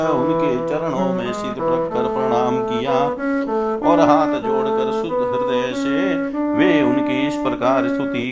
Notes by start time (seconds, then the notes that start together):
0.01 E3
0.95 F#3
1.23 G#3
1.57 E3
1.89 A3
2.84 B3
3.16 C#4
3.46 A3
3.81 D4
4.41 A3
5.07 B3
5.69 C#4
6.32 D4
7.58 C#4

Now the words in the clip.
उनके चरणों में सिर रखकर प्रणाम किया और हाथ जोड़कर शुद्ध हृदय से वे उनकी इस प्रकार स्तुति